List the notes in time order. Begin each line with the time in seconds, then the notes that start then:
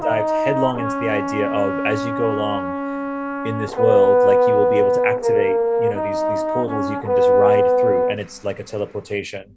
0.00 D#4
0.75 C#4
3.75 B3
5.20 A#3
5.94 D#4
6.66 C#4
7.05 B3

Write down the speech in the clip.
dived headlong into the idea of as you go along in this world, like you will be able to activate, you know, these these portals you can just ride through, and it's like a teleportation.